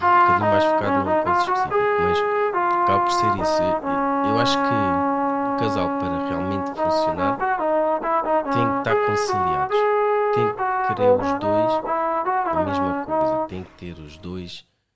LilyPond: \new Staff \with { instrumentName = "trombone" } { \time 4/4 \tempo 4 = 142 f'4 dis'4 cis'8 dis'8 f'8 fis'8 | gis'2 f'2 | dis'4 cis'2.~ | cis'1 |
dis'4 cis'8 fis'8 dis'4 e'8 dis'8 | cis'4 gis'4 fis'4 gis'4~ | gis'4 fis'4 b8 cis'8 dis'4 | e'4 fis'8 e'16 dis'16 cis'4 dis'4 | }